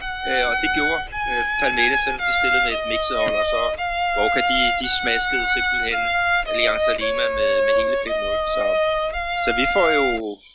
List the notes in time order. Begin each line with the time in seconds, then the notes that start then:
0.00 F#5
1.12 G#5
2.18 F5
2.70 D#5
3.77 F5
4.83 F#5
5.91 F5
6.45 D#5
6.99 C#5
8.06 D#5
9.13 F5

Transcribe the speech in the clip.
Øh, og det gjorde øh, Palmeiras, selvom de stillede med et mixet hold, og så Boca, de, de smaskede simpelthen Alianza Lima med, med hele 5-0. Så, så vi får jo